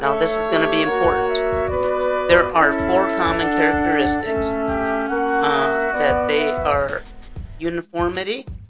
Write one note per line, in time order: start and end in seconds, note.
0.00 0.85 A3
0.00 0.44 A4
0.00 1.71 C#5
0.00 0.85 E5
0.48 0.88 G4
0.85 1.68 A#3
0.85 2.56 F#4
0.85 1.27 F#5
1.28 1.67 E5
1.67 2.53 B3
1.67 2.52 B4
1.67 2.52 D5
2.52 3.38 C#4
2.52 3.40 E4
2.52 4.63 A4
2.59 3.38 E5
3.38 4.23 D4
3.38 4.24 D4
3.38 4.23 F#5
4.24 5.09 A3
4.24 5.92 C#4
4.24 5.07 E5
4.67 5.09 G4
5.07 5.92 A#3
5.07 6.78 F#4
5.07 5.49 F#5
5.52 5.92 E5
5.92 6.76 B3
5.92 6.34 D5
6.36 6.78 E5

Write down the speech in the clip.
Now, this is going to be important. There are four common characteristics uh, that they are uniformity,